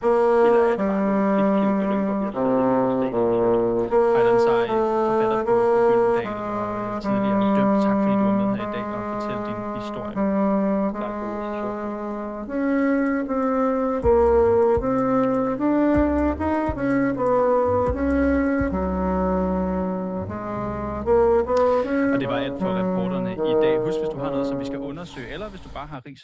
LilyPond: \new Staff \with { instrumentName = "bassoon" } { \time 4/4 \tempo 4 = 77 ais4 g2 c4 | ais,4 ais4 a4 ais4 | gis4 g2 gis4~ | gis4 g4 gis2 |
cis'4 c'4 ais4 c'4 | d'4 dis'8 cis'8 b4 cis'4 | fis2 gis4 ais8 b8 | cis'8 cis8 fis4 dis4 cis4 | }